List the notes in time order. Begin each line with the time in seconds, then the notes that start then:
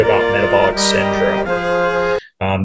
0.00 A#3 F4 A#4 D5
0.36 G#3
0.71 G3 G4 D#5
1.43 F3 G#4 C5 F5